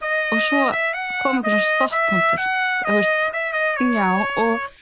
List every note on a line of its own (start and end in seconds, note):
0.01 0.71 D#5
0.71 0.93 E5
0.93 1.40 F#5
1.43 1.90 D#5
1.91 2.37 E5
2.37 2.84 F#5
2.84 3.31 D#5
3.32 3.52 E5
3.52 3.76 D#5
3.76 4.71 C#5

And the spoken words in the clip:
og svo kom eitthvað svona stopphundur þú veist, Já, og